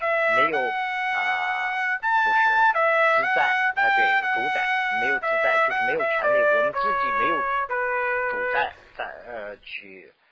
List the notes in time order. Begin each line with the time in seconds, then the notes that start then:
0.00 E5
0.52 F#5
2.02 A5
2.74 E5
3.23 F#5
3.76 G5
4.22 F#5
5.22 E5
5.69 F#5
5.98 E5
6.23 D5
6.74 C#5
7.69 B4